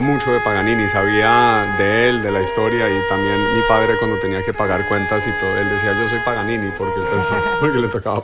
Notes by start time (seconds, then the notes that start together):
0.00 G#4
2.26 A#4
4.53 G#4
6.81 A#4